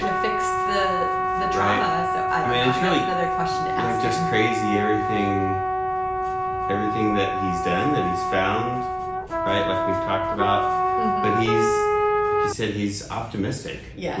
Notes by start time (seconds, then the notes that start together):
0.00 F#4
9.29 E4
10.38 F#4
11.46 G#4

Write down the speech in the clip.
to fix the the trauma. So I don't mean, know. it's I really, another question to ask. like just crazy everything everything that he's done that he's found right like we've talked about Mhm. but he's like you said he's optimistic Yeah.